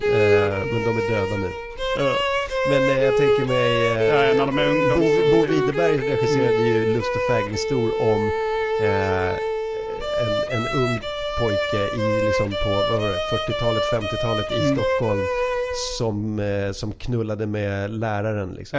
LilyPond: \new Staff \with { instrumentName = "violin" } { \time 4/4 \tempo 4 = 120 gis'4 ais'2~ ais'8 c''8 | cis''4 c''4 gis'4 cis''4 | a'4 b'4 a'4 fis'8 gis'8 | a'2 b'4 a'4~ |
a'1 | d''4 e''4 d''2 | c''4 d''4 dis''4 d''4 | dis''4 d''8 c''8 b'2 | }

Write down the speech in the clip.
Eh, men de är döda nu. Men eh, jag tänker mig... Eh, Ja, när de är ung- de Bo, som- Bo Widerberg regisserade ju Lust och fägringstor om eh, en, en ung pojke i liksom på vad var det, 40-talet, 50-talet Mm. i Stockholm. Som, eh, som knullade med läraren liksom.